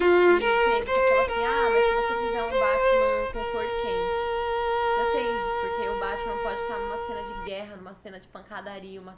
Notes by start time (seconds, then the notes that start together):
0.00 F4
0.40 A#4
0.86 C5
1.27 A#4
2.50 C5
3.32 A#4